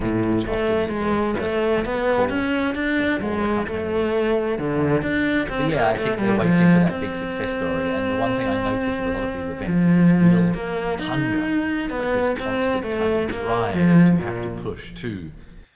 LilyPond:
\new Staff \with { instrumentName = "cello" } { \time 4/4 \tempo 4 = 131 a,4 a4 gis4 a4 | b4 cis'4 d'4 gis4 | a2 d4 d'4 | c'8 ais8 a8 g8 f4 c'4~ |
c'1~ | c'4 f2 ais4 | dis'2 b4 c'4 | a4 ais4 f4 ais,4 | }